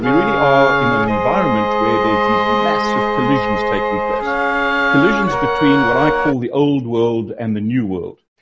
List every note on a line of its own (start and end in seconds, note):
0.00 1.07 C#3
0.00 5.26 G#4
0.00 1.07 C#5
0.00 1.06 F5
1.06 4.21 G#3
1.06 4.23 C5
1.06 4.22 D#5
4.21 5.26 C#4
4.21 6.33 C#5
4.21 5.26 F5
5.26 6.33 A#3
5.26 6.33 A#4
5.26 6.31 F#5